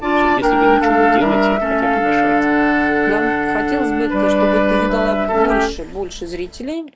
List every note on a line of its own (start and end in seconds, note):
0.00 0.41 D4
0.00 0.39 F4
0.00 0.41 D5
0.00 0.40 A5
0.39 0.80 A#3
0.39 1.59 D4
0.39 0.80 A#4
0.39 0.81 G5
0.80 1.20 A3
0.80 1.19 A4
0.80 1.21 F5
1.19 1.60 G3
1.19 1.59 A#4
1.19 1.80 E5
1.60 2.00 A3
1.60 2.00 C#4
1.60 4.09 A4
1.80 2.40 F5
2.01 4.12 D3
2.01 5.31 D4
2.40 4.10 F#5
4.09 5.29 G3
4.09 5.28 B4
4.09 4.89 D5
4.89 5.69 E5
5.28 5.69 A3
5.28 5.72 C#4
5.28 5.48 A4
5.48 5.68 G4